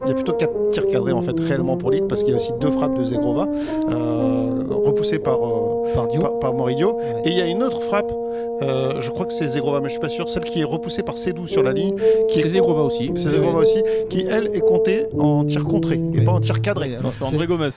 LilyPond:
\new Staff \with { instrumentName = "tuba" } { \time 4/4 \tempo 4 = 115 c'8 ais8 gis8 g8 f8 e8 f8 g8 | gis8 ais8 c'4 d'4 dis'4 | c'4 gis4 ais2~ | ais1~ |
ais1~ | ais2 g4 a4 | ais4 f8 g8 a4 fis8 gis8 | a4 d4 e4 a,4 | }